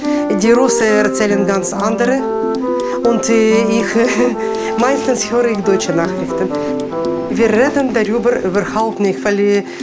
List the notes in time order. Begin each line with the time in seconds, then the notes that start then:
0.00 D4
0.42 A#3
0.85 C4
1.28 F3
1.73 G3
2.16 A3
2.59 B3
3.00 C4
3.49 G3
3.88 G#3
4.32 A3
5.17 G#3
5.62 A3
5.84 C#4
6.03 F#3
6.27 E3
6.47 D3
6.88 E3
7.37 A2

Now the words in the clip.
die Russen erzählen ganz andere. Und äh, ich Meistens höre ich deutsche Nachrichten. Wir reden darüber überhaupt nicht, weil